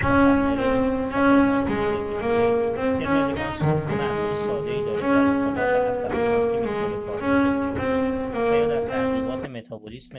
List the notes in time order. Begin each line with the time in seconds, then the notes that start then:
0.02 C#4
0.56 C4
1.11 C#4
1.67 G#3
2.20 A#3
2.76 C4
3.04 C#4
3.36 D#4
3.61 D#3
3.89 G#3
5.01 C#4
5.55 B3
6.12 A#3
6.65 G#3
7.20 C#4
7.78 C4
8.33 A#3
8.88 C4